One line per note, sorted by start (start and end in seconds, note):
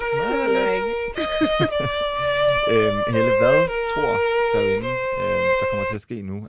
0.00 1.13 A#4
1.15 1.71 D#5
1.71 3.13 D5
3.13 3.67 C5
3.67 4.81 A#4
4.82 5.95 C5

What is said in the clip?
Ah, det ved jeg ikke. Øhm, Helle, hvad tror grevinden, øhm, der kommer til at ske nu?